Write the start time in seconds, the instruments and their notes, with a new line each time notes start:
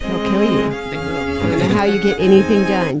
0.00 cello G#3, viola C4, violin G#4 D#5
0.70 viola C#4, cello C#4, violin F5
1.83 violin F#5
2.18 cello C4, viola D#4, violin G#5